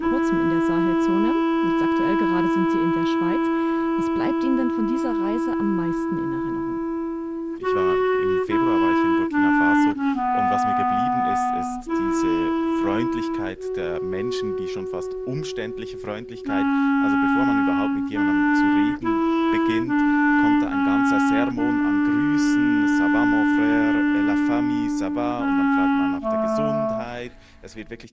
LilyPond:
\new Staff \with { instrumentName = "clarinet" } { \time 4/4 \tempo 4 = 71 e'1~ | e'1~ | e'4 fis'4 e'4 d'8. cis'16 | b2 e'2 |
fis'2.~ fis'8 cis'8~ | cis'4. d'4 e'4 d'8~ | d'8 cis'4 d'2~ d'8~ | d'2 cis'4 a4 | }